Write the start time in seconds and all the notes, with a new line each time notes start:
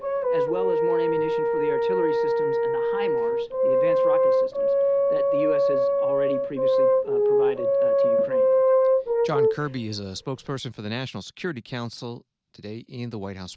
0.00 C#5
0.22 B4
0.47 A#4
3.50 C5
4.52 C#5
6.55 C5
7.04 G#4
7.55 C#5
8.28 C5
9.06 A#4
9.31 A4